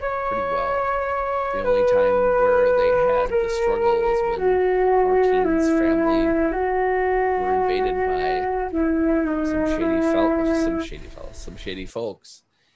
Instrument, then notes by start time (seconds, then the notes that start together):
flute
0.00 C#5
1.64 B4
3.30 A#4
4.36 F#4
5.44 E4
6.52 F#4
8.71 E4
9.26 D#4
9.80 E4